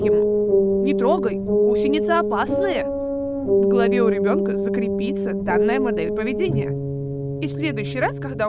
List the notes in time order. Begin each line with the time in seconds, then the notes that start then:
0.00 G#3
0.47 G3
1.46 G#3
2.47 C#4
3.46 G3
5.48 G#3
6.48 C#3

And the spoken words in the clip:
ему «Не трогай, гусеницы опасные», в голове у ребенка закрепится данная модель поведения. И в следующий раз, когда